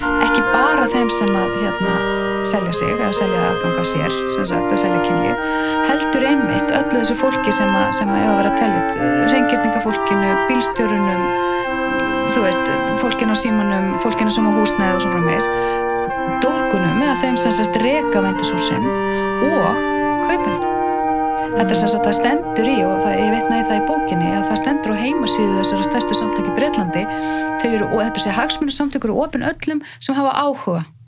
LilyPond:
<<
  \new Staff \with { instrumentName = "flute" } { \time 4/4 \tempo 4 = 67 ais'8 c''8 d''4 dis''2~ | dis''4 f''4 g''2 | a''4 g''4 f''4 ais''4 | a''4 g''2 a''4~ |
a''4 g''2 a''4 | ais''2 a''4 g''4 | f''4 g''2~ g''8 gis''8 | ais''4. gis''8 g''2 | }
  \new Staff \with { instrumentName = "oboe" } { \time 4/4 f'4 ais'2 c''4~ | c''4 ais'2. | c''4 ais'8 a'4. g'4 | c''1 |
d''2 c''2 | ais'8 c''8 d''4.~ d''16 c''16 ais'4~ | ais'1~ | ais'1 | }
  \new Staff \with { instrumentName = "clarinet" } { \time 4/4 d'8 dis'8 f'4 g'4 gis'4~ | gis'8 g'8 f'4 dis'2~ | dis'4 e'4 d'4 g'4 | f'4 e'2 f'4~ |
f'2 e'4 f'4 | d'4 g'4. f'4 dis'8~ | dis'8 d'8 dis'2. | f'8. dis'16 f'4 dis'2 | }
  \new Staff \with { instrumentName = "bassoon" } { \time 4/4 ais2 g4 gis8 ais8 | c'4 d'4 dis'4 d'4 | c'4 cis'4 d'4 e'4 | f'4 c'2 f'8 e'8 |
d'8 c'8 ais4 c'4 f4 | ais8 a8 g4 d'4 dis'4 | ais4 dis2 dis'4 | d'2 dis'2 | }
>>